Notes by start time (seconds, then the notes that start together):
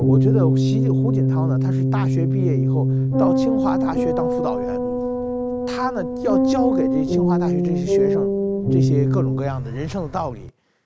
0.00 C3
3.11 C4
3.95 B3
6.27 C4
7.08 F3
7.86 G3
8.66 C3